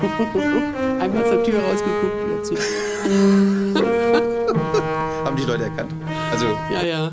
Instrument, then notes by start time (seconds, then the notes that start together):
double bass
0.00 D#4
0.36 D4
0.74 C4
1.15 A#3
1.52 G#3
3.03 G3
3.83 A#3
4.55 D#3
6.07 D#4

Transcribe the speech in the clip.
Einmal zur Tür rausgeguckt, wieder zu. haben die Leute erkannt? Also, ja, ja.